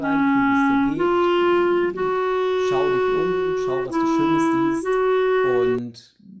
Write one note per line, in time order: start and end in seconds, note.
0.00 0.96 C#4
0.96 1.93 F4
1.94 3.87 F#4
3.89 4.82 E4
4.82 5.78 F#4